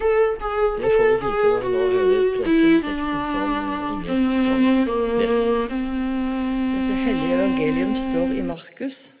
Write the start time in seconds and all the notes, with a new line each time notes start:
0.00 A4
0.40 G#4
0.82 A4
1.21 G#4
1.61 F#4
2.45 E4
2.82 D4
4.07 C4
4.86 A#3
5.69 C4